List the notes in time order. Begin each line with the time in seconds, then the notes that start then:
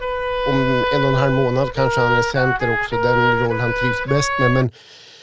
0.00 B4
1.76 A#4
2.34 F#4
2.59 G#4
2.91 A#4
3.49 B4
4.07 C#5